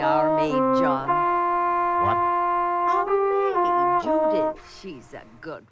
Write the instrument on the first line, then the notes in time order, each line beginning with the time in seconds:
trombone
0.00 D#4
0.49 C4
1.07 F4
3.06 G4
3.54 F4
4.04 D#4